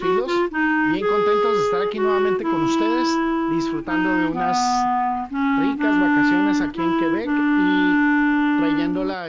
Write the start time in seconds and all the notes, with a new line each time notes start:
0.00 F#4
0.25 F4
0.50 D#4
0.98 G#4
1.94 F#4
2.40 E4
3.84 D#4
4.32 B3
5.30 C#4
5.76 D4
6.74 E4
7.23 D4